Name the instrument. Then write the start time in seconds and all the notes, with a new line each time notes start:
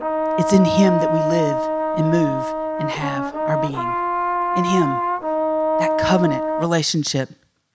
trombone
0.00 D#4
3.00 C#4
3.33 D#4
3.76 F4
5.21 D#4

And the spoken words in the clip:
it's in Him that we live and move and have our being. In Him, that covenant relationship,